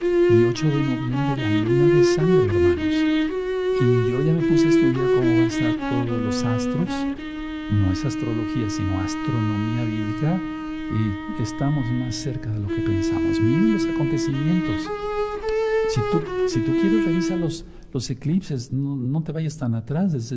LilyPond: \new Staff \with { instrumentName = "viola" } { \time 4/4 \tempo 4 = 109 f'4 dis'4 cis'8 dis'8 f'4 | fis'8 f'8 dis'4 fis'2 | e'4 fis'8 e'8 dis'8 cis'8 b4~ | b8 cis'8 dis'2.~ |
dis'1~ | dis'2. e'4~ | e'2 dis'4 gis'4 | a'4 gis'8 fis'8 e'2 | }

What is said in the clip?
y 8 de noviembre, la luna de sangre, hermanos. Y yo ya me puse a estudiar cómo va a estar todos los astros, no es astrología, sino astronomía bíblica, y estamos más cerca de lo que pensamos. Miren los acontecimientos. Si tú, si tú quieres, revisa los, los eclipses, no, te vayas tan atrás, desde